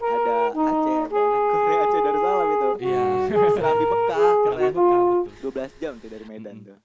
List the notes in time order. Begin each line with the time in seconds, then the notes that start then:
0.00 A#4
0.52 D#4
1.10 G#4
2.78 F#4
3.30 G#4
3.59 A#4
4.13 G#4
4.57 F#4
4.72 F4